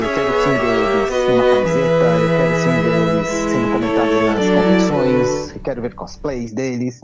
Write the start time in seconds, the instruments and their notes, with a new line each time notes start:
0.00 cello C#4, viola G#4, violin C#5 E5
0.27 cello B3
0.56 cello A#3, viola G4
1.08 cello B3, viola F#4, violin B4 D#5
1.63 cello E3, viola G#4, violin E5
3.28 cello G#3, viola E4
3.81 cello A3, violin A4 C#5
4.36 cello F#3, viola D4, violin D5
4.64 viola E4
4.90 cello D3, viola F#4, violin B4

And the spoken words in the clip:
eu quero sim ver eles numa camiseta, eu quero sim ver eles sendo comentados nas convenções, eu quero ver cosplays deles.